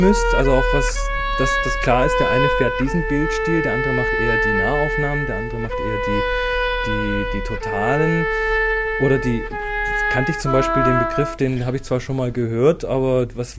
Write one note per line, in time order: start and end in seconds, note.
0.00 0.43 A#4
0.43 0.90 B4
0.94 1.88 C#5
1.88 2.84 B4
2.86 5.69 A4
5.69 7.60 B4
7.60 9.50 A4
9.50 10.44 G#4
10.44 11.39 E4